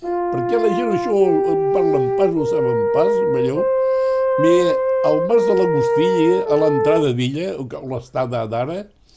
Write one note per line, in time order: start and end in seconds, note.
0.02 1.16 F4
1.16 2.34 G4
2.36 3.53 A#4
3.53 5.29 C5
5.29 6.45 A#4
6.45 7.04 A4